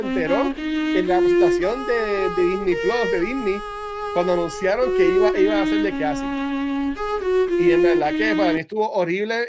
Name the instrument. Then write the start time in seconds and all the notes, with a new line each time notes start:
viola
0.01 C4
0.25 C#4
0.57 D#4
1.06 F4
1.62 G#4
2.71 A#4
3.20 G#4
4.82 F#4
5.34 D#4
5.88 C#4
6.96 G#4
7.21 F#4
7.48 F4
8.04 D#4